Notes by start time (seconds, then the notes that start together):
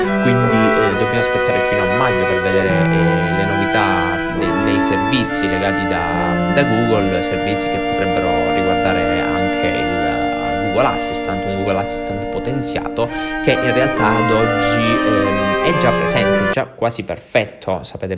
0.00 G3 G4 B4
0.07 E5
0.47 A3
0.91 B3 F#4 D#5
2.67 E3 E4 G5
3.49 E4
4.40 C#4 A4 A5
5.27 D4 F5
6.11 F3
6.99 A#3 A#4
13.07 D#4 G5
13.50 C4 D#5
13.97 A3 C5 F5
14.38 B3 D4 D5
14.82 C4 D#4 D#5
15.23 G4 C5
15.69 F3 G#4 D5
16.12 G3 G4 B4
16.36 F4